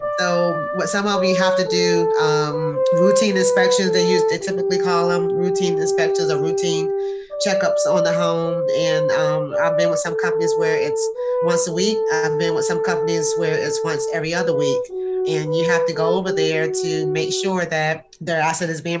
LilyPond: \new Staff \with { instrumentName = "horn" } { \time 4/4 \tempo 4 = 109 d''2 cis''4 a'4~ | a'8 b'8 c''4 b'4 a'4 | g'1~ | g'4~ g'16 d''2 c''8.~ |
c''4~ c''16 d''4 a'4.~ a'16~ | a'16 b'4 a'2~ a'8.~ | a'2 b'4 fis'4 | b'4 a'8 g'8 fis'2 | }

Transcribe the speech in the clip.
so what some of you have to do um, routine inspections. They use they typically call them routine inspections or routine checkups on the home. And um, I've been with some companies where it's once a week. I've been with some companies where it's once every other week and you have to go over there to make sure that their asset is being